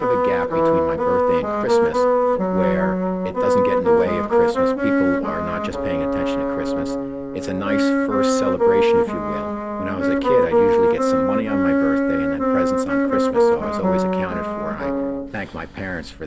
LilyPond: \new Staff \with { instrumentName = "bassoon" } { \time 4/4 \tempo 4 = 126 b4 e4 b4 gis8 ais8 | b4 fis2 b4 | ais8 gis8 ais8 c'8 cis'4 gis4 | cis1 |
cis'4 c'4 ais4 gis4~ | gis4 cis'8 b8 ais4 c'4 | cis'2 c'4 cis'8 c'8 | ais8 gis8 fis4 gis4 cis4 | }